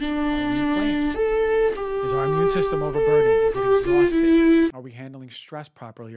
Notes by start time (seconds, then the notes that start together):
0.00 D4
1.14 A4
1.75 G4
2.94 A4
3.54 G4
3.85 F4
4.11 E4